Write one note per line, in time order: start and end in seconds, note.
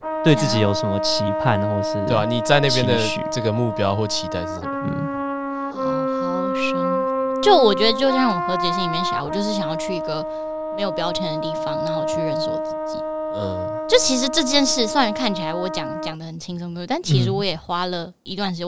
0.02 4.62 D#4
4.62 5.74 C#4
5.74 8.05 C4
8.08 9.23 F4
9.27 16.15 D#4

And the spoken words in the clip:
对自己有什么期盼，或是对啊？你在那边的这个目标或期待是什么？嗯，好好生活。就我觉得，就像我和解信里面写，我就是想要去一个没有标签的地方，然后去认识我自己。嗯，就其实这件事，虽然看起来我讲讲得很轻松，对，但其实我也花了一段时间。